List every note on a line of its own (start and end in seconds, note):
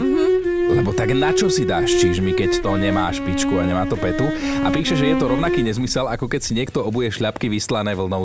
0.00 0.43 F#4
0.43 0.87 F4
0.87 1.74 F#4
1.74 2.18 F4
2.20 2.42 F#4
2.42 2.63 F4
2.63 3.07 D#4
3.07 3.95 C#4
3.96 4.39 D#4
4.39 4.83 C#4
4.83 5.26 C4
5.26 5.44 C#4
5.44 5.66 F4